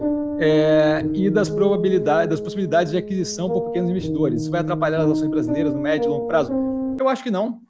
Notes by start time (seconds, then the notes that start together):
0.00 D4
0.47 D#4
1.00 D#3
1.47 G#3
3.47 A#3
4.00 D#3
4.96 D#4
5.47 D4
5.96 A#3
6.47 C4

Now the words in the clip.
é, e das probabilidades, das possibilidades de aquisição por pequenos investidores. Isso vai atrapalhar as ações brasileiras no médio e longo prazo? Eu acho que não.